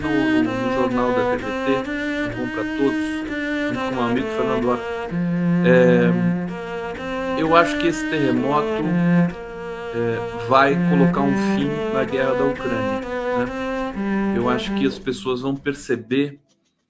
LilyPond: \new Staff \with { instrumentName = "cello" } { \time 4/4 \tempo 4 = 129 dis'4 c'4 b4 c'4 | d'4 dis'2 d'4 | c'8 ais8 a4 ais4 f4~ | f2 ais4 c'4 |
d'4 dis'4 a4 f4 | ais2. f4 | g4 a4 b4 c'4 | b4 c'4 g4 a8 g8 | }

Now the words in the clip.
no, no, no jornal da TVT, no Bom para Todos, junto com meu amigo Fernando Horta. É, eu acho que esse terremoto é, vai colocar um fim na guerra da Ucrânia. Né? Eu acho que as pessoas vão perceber